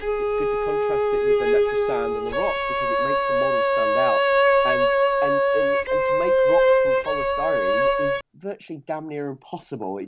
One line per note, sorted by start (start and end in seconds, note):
0.00 2.32 G#4
2.32 5.85 C#5
5.86 7.04 C5
7.04 8.21 C#5